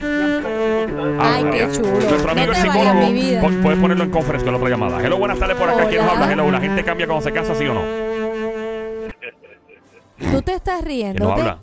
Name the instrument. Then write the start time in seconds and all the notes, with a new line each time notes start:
cello
0.00 D4
0.42 A3
0.90 D3
1.61 C#3
1.83 B2
2.05 D3
2.30 E3
2.50 F#3
2.71 G3
3.21 F#3
4.12 B2
5.44 B3
5.88 A3
6.15 G3
6.37 F#3
6.60 G3
6.82 A3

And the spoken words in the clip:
Siempre que ustedes Ah, Ay, María. qué chulo. Nuestro amigo No el psicólogo, puedes ponerlo en conference con la otra llamada. Hello, buenas tardes por acá. ¿Quién nos habla? Hello, ¿la gente cambia cuando se casa, sí o no? ¿Tú te estás riendo ¿Quién nos de habla?